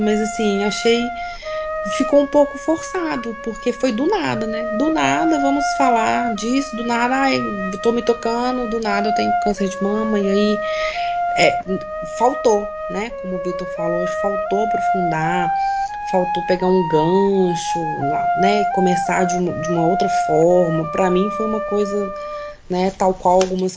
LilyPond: \new Staff \with { instrumentName = "flute" } { \time 4/4 \tempo 4 = 85 f''2 dis''4 cis''4~ | cis''2 dis''4 f''4~ | f''4 dis''2.~ | dis''8 f''4 cis''4 dis''4 f''8~ |
f''8 dis''2 cis''4 dis''8~ | dis''8 f''4 g''4 gis''4 ais''8~ | ais''8 gis''4 f''4 g''8 f''8 dis''8 | f''4 dis''8 d''2~ d''8 | }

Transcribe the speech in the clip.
mas assim, achei ficou um pouco forçado, porque foi do nada, né? Do nada vamos falar disso, do nada, ai, tô me tocando, do nada eu tenho câncer de mama, e aí é, faltou, né? Como o Vitor falou, faltou aprofundar, faltou pegar um gancho, né? Começar de uma, de uma outra forma. Para mim foi uma coisa, né? Tal qual algumas